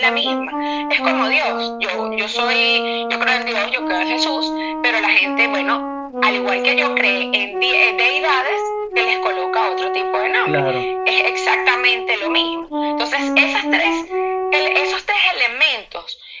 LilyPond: \new Staff \with { instrumentName = "saxophone" } { \time 4/4 \tempo 4 = 128 ais8 c'8 d'4 c'4 ais4 | a4 ais2. | dis'2. cis'4~ | cis'4 b2. |
fis'2 gis'4 fis'4~ | fis'1~ | fis'2 e'4 d'4 | cis'4 d'8 e'8 fis'2 | }